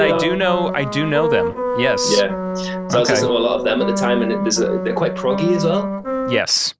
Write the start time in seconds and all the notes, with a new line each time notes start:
0.00 E3
0.39 F#3
0.78 G#3
1.12 A#3
1.55 B3
2.26 F#3
3.02 B2
3.77 G3
4.54 F#3
5.26 G3
6.03 C4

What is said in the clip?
I are. do know I do know them. Yes. Yeah. So I was listening to a lot of them at the time, and there's a, they're quite proggy as well. Yes.